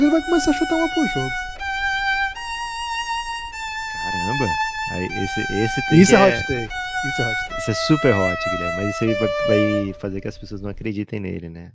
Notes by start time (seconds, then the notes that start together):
0.00 F#5
1.59 G5
2.35 A#5
3.52 A5
5.09 G5
6.70 F#5
7.50 E5
9.06 D5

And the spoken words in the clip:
ele vai começar a chutar uma por jogo. Caramba! Aí esse, esse Isso é hot take. Isso é hot take. Isso é super hot, Guilherme. Mas isso aí vai, vai, fazer que as pessoas não acreditem nele, né?